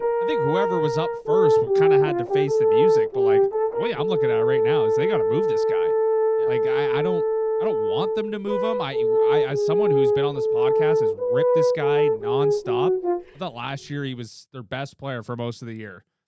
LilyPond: \new Staff \with { instrumentName = "horn" } { \time 4/4 \tempo 4 = 145 ais'2. a'4 | g'4 f'8 g'8 a'4. g'8~ | g'8 a'8 ais'8 a'2~ a'8~ | a'1~ |
a'1~ | a'8 b'4 a'4. gis'4~ | gis'4 a'2 b'4~ | b'8 a'4 gis'4 fis'4 f'8 | }